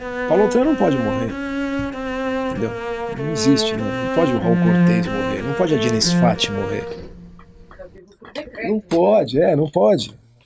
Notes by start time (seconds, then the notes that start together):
0.00 B3
0.65 C4
1.30 C#4
1.93 C4
2.56 A#3
3.17 A3
3.79 C4
4.41 F3
5.06 C4
5.40 A#3
5.68 A3
6.04 F3
6.34 A#3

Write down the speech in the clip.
Paulo Otran não pode morrer. Entendeu? Não existe, né? Não pode o Raul Cortez morrer, não pode a Diniz Fati morrer. Não pode, é, não pode.